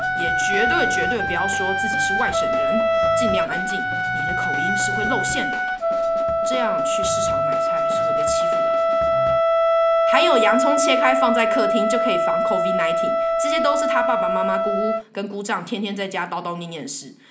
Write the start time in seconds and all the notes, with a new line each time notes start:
0.00 F#5
1.17 G5
2.32 E5
3.48 F#5
5.78 E5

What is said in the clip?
也绝对绝对不要说自己是外省人，尽量安静，你的口音是会露馅的。这样去市场买菜是会被欺负的。还有洋葱切开放在客厅就可以防 COVID-19，这些都是他爸爸妈妈、姑姑跟姑丈天天在家叨叨念念的事。